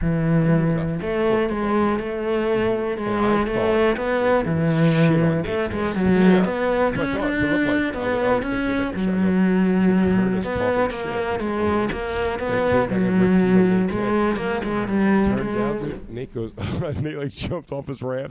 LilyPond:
\new Staff \with { instrumentName = "cello" } { \time 4/4 \tempo 4 = 121 e2 a4 gis4 | a2 gis4 a4 | b4 e2 a8 gis8 | fis4 b4 cis'8 d'4. |
b4 cis'4 fis2~ | fis4 b4 ais4 gis4 | ais4 b4 fis2 | gis4 ais8 gis8 g4 gis4 | }